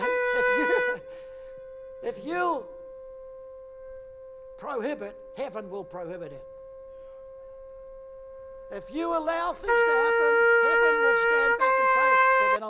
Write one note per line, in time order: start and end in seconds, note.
0.00 0.95 B4
0.95 9.66 C5
9.67 11.60 A#4
11.60 12.56 C5